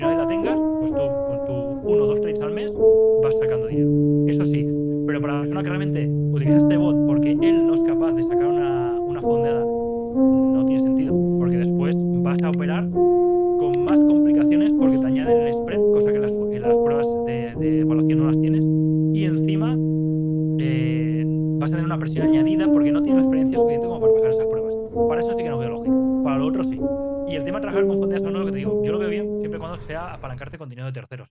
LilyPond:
\new Staff \with { instrumentName = "tuba" } { \time 4/4 \tempo 4 = 65 e'8 dis'8 cis'4 gis4 a4 | d2. d'4 | e'4 f'4 ais4 c'4 | f2 f'4 d'4 |
c'8 ais8 gis4 ais4 dis4~ | dis1 | dis'8 d'8 c'8 ais8 a4 ais4 | c'4 cis'4 g4 gis4 | }